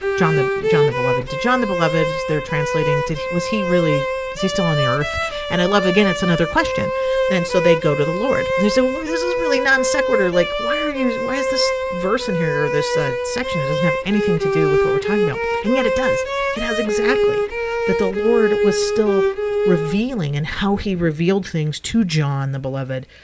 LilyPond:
\new Staff \with { instrumentName = "violin" } { \time 4/4 \tempo 4 = 96 g'4 a'8 b'8 c''2 | b'4 c''2 d''4 | e''8 d''2 c''4. | b'8 c''2 b'4 c''8~ |
c''8 d''4 c''2 b'8~ | b'4. c''4 gis'8 g'4 | gis'8 ais'8 c''4 cis''8 dis''8 gis'4 | ais'4 gis'4. g'8 gis'4 | }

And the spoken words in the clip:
John the John the Beloved. Did John the Beloved, they're translating, did was he really is he still on the earth? And I love again, it's another question. And so they go to the Lord. And they say, Well, Lord, this is really non sequitur. Like, why are you? Why is this verse in here or this uh, section? It doesn't have anything to do with what we're talking about, and yet it does. It has exactly that the Lord was still revealing and how he revealed things to John the beloved.